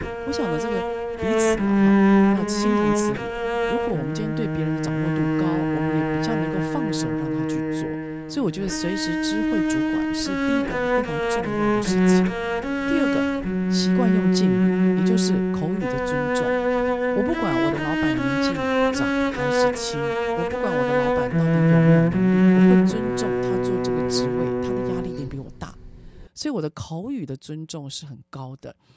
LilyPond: \new Staff \with { instrumentName = "cello" } { \time 4/4 \tempo 4 = 76 ais4. a8 g4 gis4 | ais4 dis2.~ | dis2. dis'4~ | dis'4 cis'8 b8 ais8 gis8 fis8 ais8 |
cis'4 fis2. | b2 e'8 dis'8 cis'8 c'8 | cis'8 b8 ais4 b4 e4 | fis4 b,2. | }